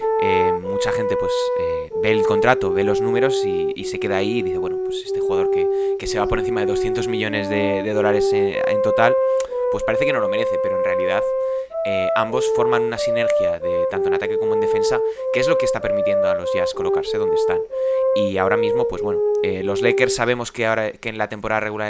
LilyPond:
\new Staff \with { instrumentName = "horn" } { \time 4/4 \tempo 4 = 95 a'4 b'2 a'4 | g'2 fis'2 | g'4. fis'2 d'8~ | d'8 g'4 c''4. b'8 c''8~ |
c''2~ c''8 e''4 a'8~ | a'8 d''4 c''8 g'8 a'4. | c''4 d''4 c''8 g'8 a'4 | c''4 ais'4 gis'4 g'4 | }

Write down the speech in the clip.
eh, mucha gente pues eh, ve el contrato, ve los números y, se queda ahí y dice, bueno, pues este jugador que, se va por encima de 200 millones de, dólares en, total, pues parece que no lo merece, pero en realidad eh, ambos forman una sinergia de tanto en ataque como en defensa, que es lo que está permitiendo a los Jazz colocarse donde están. Y ahora mismo, pues bueno, los Lakers sabemos que ahora que en la temporada regular